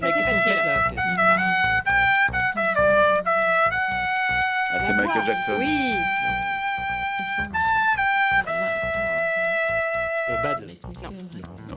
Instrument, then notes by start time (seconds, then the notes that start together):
trumpet
0.01 E5
0.96 F#5
1.17 E5
1.37 F#5
1.85 G5
2.32 F#5
2.56 E5
2.75 D5
3.25 E5
3.70 F#5
5.07 G5
7.53 A5
7.97 G5
8.46 E5